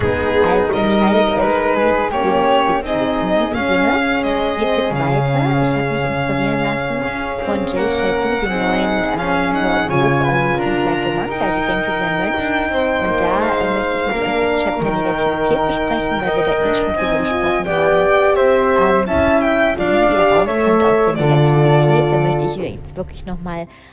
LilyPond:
<<
  \new Staff \with { instrumentName = "violin" } { \time 4/4 \tempo 4 = 85 gis'4 dis''4 b'4 cis''4 | dis''4 f''4 dis''4 f''4~ | f''2. fis''4~ | fis''4 f''8 fis''8 gis''4 ais''4 |
g''2. f''4~ | f''4 g''2. | gis''4 g''4 e''4 a''8 g''8 | f''4 e''4 d''2 | }
  \new Staff \with { instrumentName = "flute" } { \time 4/4 dis'4 ais'4. gis'8 g'4 | gis'1~ | gis'2. ais'4 | gis'2 cis''8 b'8 ais'4~ |
ais'2 c''2 | ais'2. dis''4~ | dis''4 d''4 c''4 e''4 | d''4 cis''4 a'2 | }
  \new Staff \with { instrumentName = "horn" } { \time 4/4 b4 dis'2 cis'4 | dis'4 cis'4. c'8 cis'4~ | cis'1 | dis'4 cis'8 dis'8 f'2 |
dis'1 | d'4 dis'2 ais'4 | dis'8 f'8 g'2 e'4 | f'8 g'8 a'4 f'2 | }
  \new Staff \with { instrumentName = "double bass" } { \time 4/4 gis4 g4 gis4 ais4 | c'4 cis'4 gis4 cis4~ | cis2 cis'8 c'8 ais4 | c'4 cis'4 cis4 d'4 |
dis'4. d'8 c'8 ais8 gis4 | ais4 dis2 dis'8 d'8 | c'4 b4 c'4 cis'4 | d'4 a4 d2 | }
>>